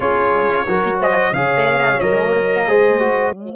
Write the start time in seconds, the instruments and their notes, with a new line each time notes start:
0.00 tuba C#4, trombone F4, horn G#4, trumpet C#5
0.67 tuba F#3, trombone F#4, horn A#4
0.99 horn C5, trumpet D#5
1.32 tuba C#3, trombone G#4, horn C#5, trumpet F5
2.00 tuba F#3, trombone A#4, trumpet D#5
2.67 tuba G#3, trombone G#4, horn C5
2.99 trombone F#4